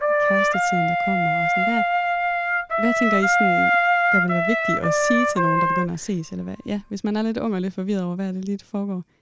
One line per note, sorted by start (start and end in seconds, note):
0.00 0.53 D5
0.53 2.67 F5
2.69 3.21 E5
3.21 4.28 F5
4.28 4.82 E5
4.82 5.36 D5
5.36 5.89 C5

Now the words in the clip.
kærestetiden, der kommer? Og sådan, hvad, hvad tænker I, sådan, der vil være vigtigt at sige til nogen, der begynder at ses? Eller hvad? Ja, hvis man er lidt ung og lidt forvirret over, hvad det lige, der foregår.